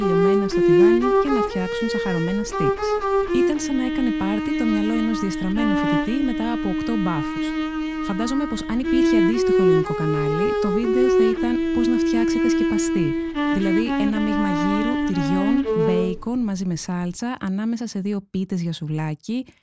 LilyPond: \new Staff \with { instrumentName = "viola" } { \time 4/4 \tempo 4 = 119 g'4 f'4 g'8 gis'8 ais'4~ | ais'4 g'8 gis'8 g'8 f'8 dis'4~ | dis'2. d'4 | dis'1~ |
dis'4. e'4 fis'4 gis'8~ | gis'4. fis'4 e'4.~ | e'2~ e'8 d'8 e'8 cis'8 | d'2 cis'4 a4 | }